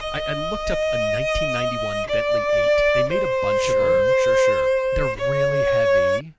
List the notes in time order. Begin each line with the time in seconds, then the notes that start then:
0.00 D#5
2.08 D5
3.09 C5
5.18 C#5